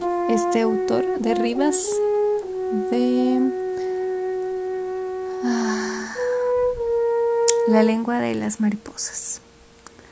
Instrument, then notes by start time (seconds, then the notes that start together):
horn
0.00 F4
0.60 F#4
1.21 F4
1.54 F#4
1.83 G#4
2.42 F#4
6.15 B4
6.76 A#4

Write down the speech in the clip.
este autor de Rivas de ah, la lengua de las mariposas.